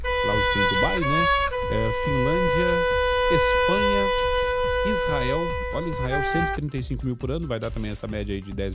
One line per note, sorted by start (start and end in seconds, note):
0.03 1.01 B4
1.01 1.50 C#5
1.51 6.09 B4
6.09 6.57 G4